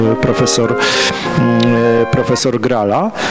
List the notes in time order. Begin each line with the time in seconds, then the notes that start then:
0.00 C4 D#4 G4 D#5
0.29 A#3 C#4
0.61 G#3 C4 G#4 F5
0.91 G3 A#4 G5
1.21 F3 F4 C5 G#5
1.79 A#3 C#5 G5
2.29 A#5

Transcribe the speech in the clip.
profesor, profesor Grala,